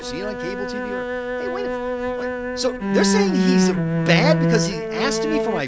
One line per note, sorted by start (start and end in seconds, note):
0.00 2.80 B3
2.80 3.26 G3
3.26 3.73 F#3
3.76 4.70 E3
4.70 5.61 A3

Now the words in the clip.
seeing on cable TV. Whatever. Hey, wait a minute. Wait. So they're saying he's bad because he asked me for my